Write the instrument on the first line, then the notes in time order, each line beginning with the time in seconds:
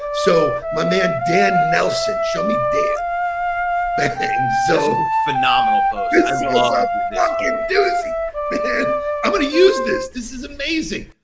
flute
0.00 D5
0.61 E5
1.19 F5
1.79 E5
2.36 D5
2.95 F5
4.14 G5
4.75 A5
5.34 G5
5.95 F5
7.11 E5
7.74 F5
8.01 E5
8.33 D5
9.51 C5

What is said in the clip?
So, my man Dan Nelson, show me Dan. Bang. So, phenomenal post. this I love a this. fucking doozy, man. I'm going to use this. This is amazing.